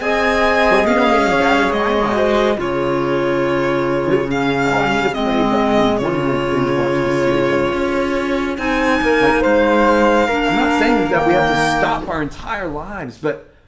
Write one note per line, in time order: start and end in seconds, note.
0.00 0.86 C4
0.00 2.11 G#4
0.00 1.29 D#5
0.00 0.86 G#5
0.86 1.71 C#4
0.86 1.72 F5
1.29 2.15 C#5
1.71 2.57 G#3
1.71 2.57 D#5
2.11 2.54 F#4
2.17 2.55 C5
2.55 5.15 C#3
2.55 4.28 F4
2.55 8.98 G#4
2.55 4.30 C#5
4.29 5.13 C#4
4.29 5.13 F5
5.13 6.02 G#3
5.13 5.99 C4
5.13 5.98 D#5
5.98 7.72 C#3
5.98 8.57 F4
5.98 8.55 C#5
7.72 8.57 C#4
8.57 9.00 C4
8.57 10.28 D#4
8.57 9.43 G#5
9.01 9.44 A#3
9.01 9.41 A#4
9.41 10.28 G#3
9.41 10.26 C5
9.41 11.14 F5
10.26 11.14 A#3
10.26 11.12 D4
10.26 11.98 A#4
11.12 12.01 D#3
11.12 11.98 A#3
11.12 12.01 G5